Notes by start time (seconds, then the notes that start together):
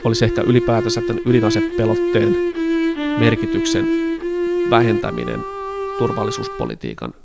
0.00 F4
1.28 E4
1.69 F4
2.55 E4
2.95 D4
3.35 E4
4.21 F4
5.03 G4